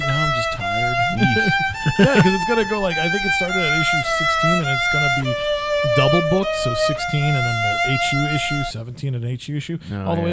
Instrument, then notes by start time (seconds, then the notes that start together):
violin
0.00 E5
0.60 F5
1.17 G5
1.73 A5
2.89 G5
3.48 F5
4.04 E5
4.63 F5
5.24 D5
6.42 D#5
6.97 F5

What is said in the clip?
Now I'm just tired. yeah, because it's gonna go like I think it started at issue 16, and it's gonna be double booked. So 16, and then the HU issue, 17, and HU issue, Oh, all the way